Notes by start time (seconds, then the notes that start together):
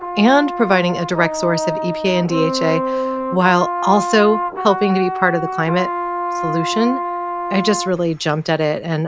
0.00 F4
1.13 D#4
2.27 C4
3.39 F4
4.56 F#4
5.67 F4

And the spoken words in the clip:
and providing a direct source of EPA and DHA while also helping to be part of the climate solution. I just really jumped at it and